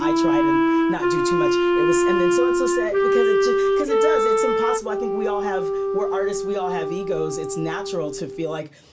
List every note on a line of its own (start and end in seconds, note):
0.00 0.95 E4
0.99 2.90 F4
2.90 3.86 G4
3.87 4.80 A4
4.80 8.59 G4